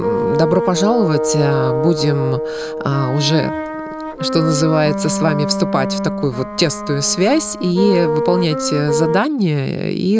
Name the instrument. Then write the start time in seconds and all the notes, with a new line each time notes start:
bassoon
0.00 A#3
0.71 D#3
2.89 D#4
4.17 C4
4.83 G3
6.31 G#3
7.74 A#3
8.48 C4
8.86 A#3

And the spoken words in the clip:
добро пожаловать, а, будем а, уже что называется, с вами вступать в такую вот тестую связь и выполнять э, задания и